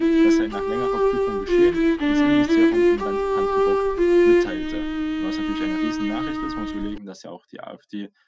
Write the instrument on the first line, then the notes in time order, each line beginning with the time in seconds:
viola
0.00 E4
0.51 G4
1.48 F4
1.73 E4
1.99 D4
2.48 E4
2.72 F4
2.99 G4
3.97 F4
4.45 D#4